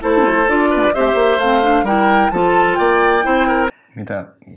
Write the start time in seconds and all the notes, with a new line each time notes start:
0.00 A3 E4 A4 C5
0.47 D4 F4 D5
0.70 B4
0.93 C4 G4 C5 E5
1.14 A#3
1.37 A3 C4 F5
1.62 D4
1.82 G3 E4 A#4 G5
2.30 F3 F4 A4 A5
2.74 A#3 D5 G5
3.21 C4 E4 C5
3.47 A#4